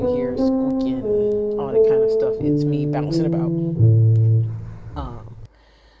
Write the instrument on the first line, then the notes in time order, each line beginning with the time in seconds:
tuba
0.00 B3
0.36 C4
1.01 G#3
1.71 A3
2.40 D3
3.07 E3
3.77 A2